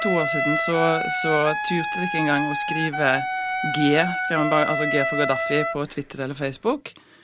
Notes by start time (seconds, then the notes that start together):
0.00 E5
0.72 F#5
1.45 G#5
2.92 F#5
4.34 E5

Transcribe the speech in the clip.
to år siden så, så turte de ikke engang å skrive G, bare, altså G for Gaddafi på Twitter eller Facebook.